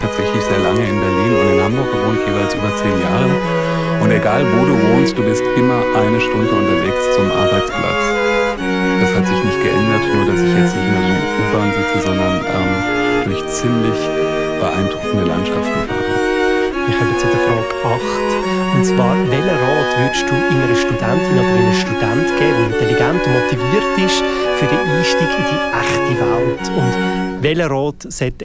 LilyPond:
<<
  \new Staff \with { instrumentName = "violin" } { \time 4/4 \tempo 4 = 70 dis''4 cis''4 dis''2 | cis''2 b'4. cis''8 | dis''4 f''4 fis''8. gis''4~ gis''16 | fis''4. f''8 dis''8 f''4 dis''8~ |
dis''2~ dis''16 e''16 fis''4 gis''8~ | gis''8 ais''2 gis''4.~ | gis''8 a''4 gis''4 fis''8 gis''8 a''8~ | a''8 gis''2~ gis''8 fis''4 | }
  \new Staff \with { instrumentName = "violin" } { \time 4/4 b'4 ais'8 gis'8 fis'4 b'4~ | b'4 ais'4 fis'2 | b'8 dis''8 cis''8 b'8 ais'8. b'16 cis''8. b'16 | ais'2. gis'8 g'8~ |
g'4. gis'4 ais'4 cis''8~ | cis''4 b'8 cis''8 ais'8 dis''4 cis''8~ | cis''2 b'8 a'8 b'8 cis''8 | d''4 b'8 d''8 cis''8 b'8 ais'4 | }
  \new Staff \with { instrumentName = "viola" } { \time 4/4 gis'8 fis'8 f'4 dis'4 gis'4~ | gis'4 fis'8 e'8 dis'4. e'8 | fis'4 gis'4 cis'8 fis'4 f'8~ | f'8 dis'2 d'4 ais8~ |
ais4. b4 fis'4 f'8~ | f'8 fis'2. f'8~ | f'8 fis'4 f'4 fis'4.~ | fis'2 f'4 cis'4 | }
  \new Staff \with { instrumentName = "cello" } { \time 4/4 gis4 ais4 b8 ais8 gis8 fis8 | e4 fis4 b,2 | b8 ais8 gis4 fis4 cis4 | f8 fis8 gis8 ais4 ais,4 dis8~ |
dis4. gis4 dis'4 cis'8 | b8 ais8 gis8 fis4 b4 cis'8~ | cis'8 fis4 cis'4 d'4 cis'8~ | cis'8 b8 cis'4 cis4 fis4 | }
>>